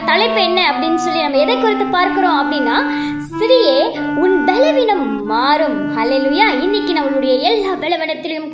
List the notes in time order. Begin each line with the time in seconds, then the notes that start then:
0.00 A3
0.66 B3
1.30 C4
1.97 D4
3.29 E4
3.92 D4
4.89 C#4
5.22 D4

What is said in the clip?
தலைப்பு என்ன அப்படின்னு சொல்லி நம்ம எதை குறித்து பார்க்கிறோம் அப்படின்னா சிறியே உன் பலவீனம் மாறும். ஹலெலுயா இன்னைக்கு நம்மளுடைய எல்லா பலவீனத்திலையும்